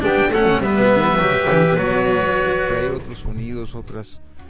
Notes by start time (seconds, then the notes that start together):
0.00 B3 D4 G4 G5
0.30 A3 C#4 A4 F#5
0.58 G3 B3 B4 E5
1.18 F#3 G4
1.50 E3
1.76 F#3 F#4 C#5